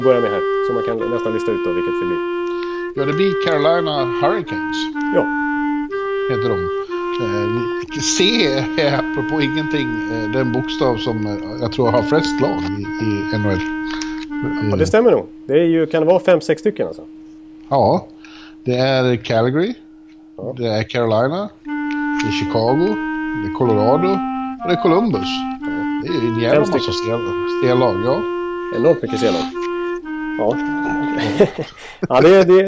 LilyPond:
\new Staff \with { instrumentName = "clarinet" } { \time 4/4 \tempo 4 = 61 g'4 f'2 g'4 | f'8 dis'8 d'4 g'4 f'4 | dis'1 | d'4 dis'4. d'8 dis'4~ |
dis'1~ | dis'2 d'4 dis'4 | c'4 ais8 c'8 d'8 e'8 f'4~ | f'4. c'8 f'8 dis'8 d'4 | }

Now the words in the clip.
börja med här. Som man kan nästan lista ut då vilket det blir. Ja, det blir Carolina Hurricanes. Ja. Heter de. Eh, C är apropå ingenting eh, den bokstav som jag tror har flest lag i, i NHL. Ja, det stämmer nog. Det är ju, kan det vara fem, sex stycken alltså? Ja. Det är Calgary. Ja. Det är Carolina. Det är Chicago. Det är Colorado. Och det är Columbus. Ja. Det är ju en jävla massa stellag, ja. Enormt mycket stellag. Ja, ja det, det,